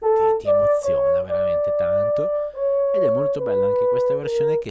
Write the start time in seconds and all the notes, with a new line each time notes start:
0.01 A4
0.45 D5
0.82 C#5
1.28 D5
2.54 C#5
3.37 B4
4.22 A#4